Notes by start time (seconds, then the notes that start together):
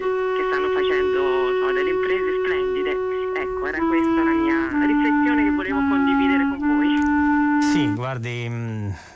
0.00 F#4
3.76 E4
4.69 D4
5.67 C#4
6.57 D4